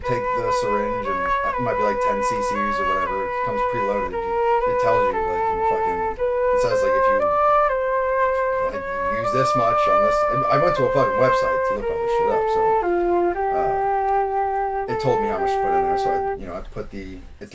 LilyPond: \new Staff \with { instrumentName = "flute" } { \time 4/4 \tempo 4 = 117 b'2 cis''4 b'4~ | b'4 cis''4 b'2 | ais'4 b'4 a'2 | b'4 c''4 d''4 c''4~ |
c''4 cis''4 d''2~ | d''4 c''2 ais'4 | a'4 f'4 g'2~ | g'4 a'4 g'2 | }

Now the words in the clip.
take the syringe and it might be like 10 cc's or whatever. It comes preloaded. You it tells you like in the fucking it says like if you like you use this much on this. I- went to a fucking website to look all this shit up, so uh, it told me how much to put in there. So I you know I put the it's